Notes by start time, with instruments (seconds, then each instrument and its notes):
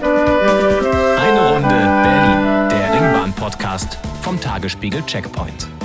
0.00 bassoon B3, clarinet D4, oboe B4, flute D5
0.40 bassoon G3, clarinet G4
0.78 bassoon C4, oboe C5, flute E5
1.19 bassoon A3, clarinet A4, flute F#5
1.60 bassoon G3, clarinet D4, oboe B4, flute G5
2.42 flute E5
2.80 bassoon A3, clarinet C#4, oboe A4
3.01 oboe G4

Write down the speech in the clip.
Eine Runde Berlin, der Ringbahn-Podcast vom Tagesspiegel Checkpoint.